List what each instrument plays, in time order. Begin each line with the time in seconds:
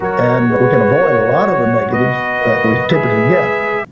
0.00 tuba F#3, trombone F#4, horn A#4, trumpet C#5
0.48 tuba G#3, horn B4
0.98 tuba A#3, horn C#5
1.47 tuba F#3
1.90 tuba B3, horn B4, trumpet D#5
2.40 tuba A#3
2.88 tuba G#3, trombone G#4, trumpet E5